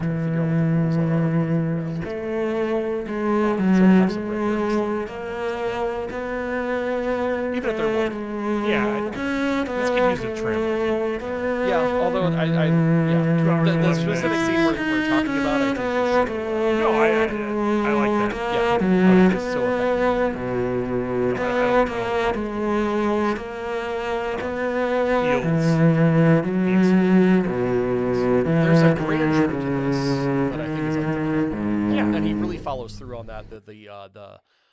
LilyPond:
\new Staff \with { instrumentName = "cello" } { \time 4/4 \tempo 4 = 59 e2 a4 gis8 fis8 | gis4 ais4 b4. a8 | gis4 cis'8 b8 a4 b4 | e2 e'8 dis'8 cis'8 b8 |
a4 gis4 ais8 fis8 b4 | b,4 b8 ais8 gis4 ais4 | b4 e4 fis4 b,4 | e8 dis8 cis4 dis4 gis,4 | }